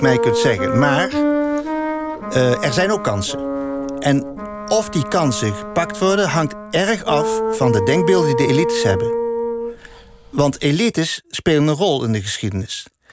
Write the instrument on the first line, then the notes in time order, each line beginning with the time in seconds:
bassoon
0.00 A#3
0.56 C4
1.11 D4
1.64 D#4
2.21 G#3
3.26 C#3
4.36 G#3
7.04 A3
7.58 A#3